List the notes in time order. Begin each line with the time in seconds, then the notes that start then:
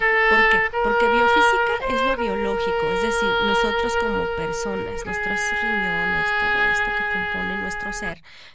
0.00 A4
0.72 A#4
1.81 C5
2.17 A#4
5.05 G#4